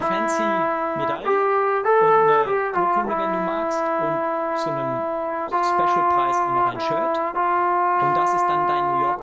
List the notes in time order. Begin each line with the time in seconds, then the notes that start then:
0.00 E4
1.25 G4
1.84 A4
2.46 G4
2.74 F4
3.08 E4
5.51 F4
6.74 E4
7.35 F4